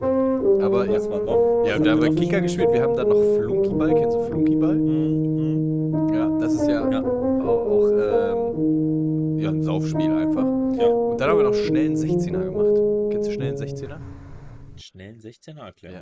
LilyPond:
\new Staff \with { instrumentName = "tuba" } { \time 4/4 \tempo 4 = 139 c'4 g4 gis4 ais4 | dis4 f4 ais4 gis4 | g8 dis8 ais4 dis2~ | dis4.~ dis16 dis'4. d'8 c'16~ |
c'16 b8 c'8 ais8 gis4 ais4 dis16~ | dis2. dis'4 | c'4 ais4 gis4 dis4 | f8 fis8 gis2 cis4 | }